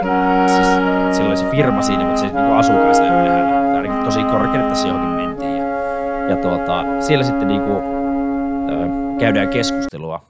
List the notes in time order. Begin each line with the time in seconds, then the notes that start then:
0.00 F#3 C#4 A#4 F#5
0.82 D#5
1.55 G#3 C4 G#4
2.30 C#3 C#4 F5
2.70 D#3
3.07 F3
3.46 C#3
3.82 G#3 C4 D#5
5.34 C#4 F5
6.84 C#3
9.15 C#4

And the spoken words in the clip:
siis sillä oli se firma siinä, mutta se niin kuin asuukaan sillä ylhäällä. Se ainakin tosi korkealle tässä johonkin mentiin, ja, ja tuota, siellä sitten niin kuin, ö, käydään keskustelua